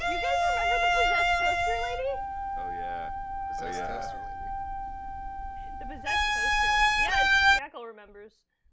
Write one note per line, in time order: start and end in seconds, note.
0.00 2.03 F5
2.03 6.06 G5
6.06 7.08 G#5
7.10 7.59 G5